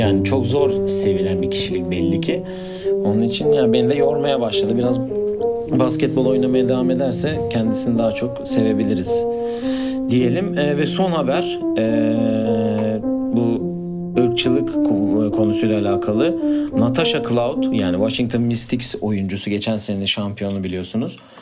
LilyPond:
\new Staff \with { instrumentName = "tuba" } { \time 4/4 \tempo 4 = 106 g,4 g2 fis8 e8 | fis4 g4 a4 ais4 | g8 c'8 gis8 ais8 dis4 gis8 g8 | f4 ais8 c'8 cis'4 c'4 |
ais4 c'4 f2 | f'8 e'8 d'8 c'8 ais4 c'4 | f4 f'8 e'8 d'4 e'4 | f'8 e'8 d'8 c'8 ais4 c'4 | }